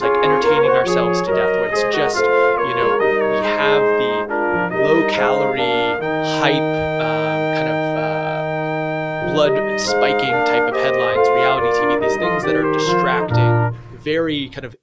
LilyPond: <<
  \new Staff \with { instrumentName = "trumpet" } { \time 4/4 \tempo 4 = 140 cis''2. dis''4~ | dis''4 f''4 cis''4 dis''8 cis''8 | c''2 ais'4 dis''4 | f''2 g''2~ |
g''1~ | g''2 dis''4 f''4~ | f''4 dis''4 f''4 d''4 | dis''4 d''8 c''4. ais'4 | }
  \new Staff \with { instrumentName = "horn" } { \time 4/4 gis'4 ais'8 c''8 cis''2 | c''8 ais'8 c''4 ais'2 | gis'2 f'4 ais'4 | c''4 ais'2.~ |
ais'1~ | ais'2. c''4 | ais'4 c''2 ais'4~ | ais'8 a'8 ais'4. a'8 f'4 | }
  \new Staff \with { instrumentName = "trombone" } { \time 4/4 f'4. fis'8 gis'4 ais'4 | gis'8 fis'8 f'2 dis'4~ | dis'2 d'4 dis'4~ | dis'4 d'4 dis'2~ |
dis'1~ | dis'1 | d'4 g'4 f'2 | dis'8 f'8 g'4 f'8. dis'16 d'4 | }
  \new Staff \with { instrumentName = "tuba" } { \time 4/4 cis'8 c'8 ais4 f4 fis4 | gis4 a4 ais8 gis8 g4 | gis2~ gis8 f8 g4 | gis4 ais4 dis2~ |
dis1~ | dis4. f8 g4 gis4 | ais2 a4 ais8 d'8 | g8 f8 dis4 f4 ais,4 | }
>>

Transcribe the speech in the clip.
like entertaining ourselves to death where it's just you know we have the low calorie hype um, kind of uh, blood spiking type of headlines, reality TV, these things that are distracting, very kind of